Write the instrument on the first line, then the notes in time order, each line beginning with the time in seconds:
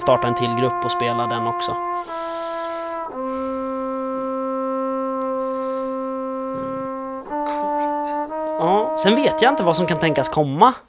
trombone
0.00 F4
2.06 E4
3.11 C4
7.29 D4
8.28 D#4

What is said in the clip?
starta en till grupp och spela den också. Ja, sen vet jag inte vad som kan tänkas komma